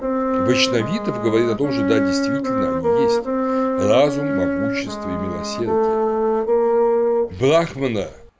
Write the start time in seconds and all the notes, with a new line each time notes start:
0.00 C4
0.77 G#3
1.61 C#4
2.42 C4
2.82 A#3
3.23 C4
4.03 C#4
4.85 G#3
5.64 A3
6.45 A#3